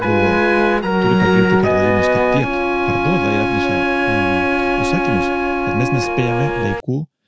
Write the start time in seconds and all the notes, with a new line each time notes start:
0.00 G#3 F4 B4 G#5
0.81 F#3 F#4 A#4 A#5
1.63 B3 D#5 G#5
2.41 C#4 F4 C#5
6.03 A#3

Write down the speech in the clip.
Buvo, turiu pagirti pardavimus, kad tiek parduoda ir atneša um, užsakymus, kad mes nespėjame laiku